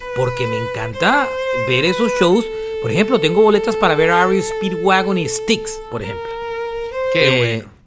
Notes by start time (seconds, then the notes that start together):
0.00 B4
0.93 C5
1.84 B4
2.31 A4
6.02 A#4
6.91 C5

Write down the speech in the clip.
Porque me encanta ver esos shows. Por ejemplo, tengo boletas para ver Ario Speedwagon y Styx, por ejemplo. Qué Eh, bueno.